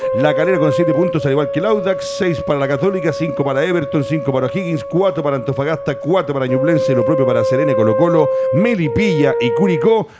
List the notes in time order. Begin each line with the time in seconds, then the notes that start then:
0.00 C5
1.16 C#5
6.46 C5
8.82 A#4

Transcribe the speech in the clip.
La Calera con 7 puntos, al igual que el Audax. 6 para la Católica, 5 para Everton, 5 para Higgins, 4 para Antofagasta, 4 para Ñublense, lo propio para Serena, Colo Colo, Melipilla y Curicó.